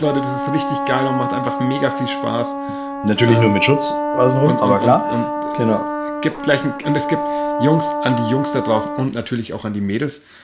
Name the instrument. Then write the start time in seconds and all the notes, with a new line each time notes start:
trombone
0.00 C#4
3.16 D4
6.36 C#4
6.82 D4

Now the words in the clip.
Leute, das ist richtig geil und macht einfach mega viel Spaß. Natürlich nur mit Schutz außenrum, und- aber und- klar. und- genau. gibt gleich ein, und es gibt Jungs an die Jungs da draußen und natürlich auch an die Mädels.